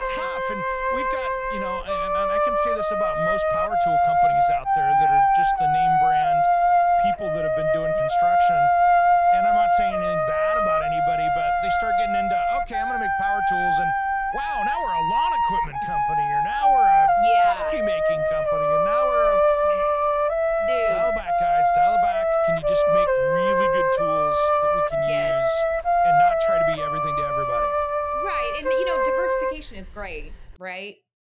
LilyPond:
\new Staff \with { instrumentName = "flute" } { \time 4/4 \tempo 4 = 65 c''2 d''4 dis''4 | f''4 g''4 fis''8. f''4 dis''16~ | dis''8. f''2 dis''4 f''16~ | f''4.~ f''16 g''4.~ g''16 gis''8 |
ais''4 gis''4 g''8 f''8 dis''4 | d''2 e''4 f''4 | e''8 d''8 c''4 d''4 e''4 | f''8 e''8 d''2 c''4 | }